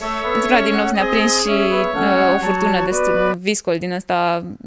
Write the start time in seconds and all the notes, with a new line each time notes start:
0.00 A3 A4 C#5 E5
0.23 B3
0.48 C#4
0.71 F#5
0.94 C4 G#4 D#5 G#5
1.44 C#4 C#5 E5
1.69 B3
1.92 A3 C#4 F#5
2.14 G#3
2.40 F#3 F#4 A5
2.89 B3 B4 D5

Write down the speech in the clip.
Într-una din nopți ne-a prins și uh, o furtună destul, un viscol din ăsta,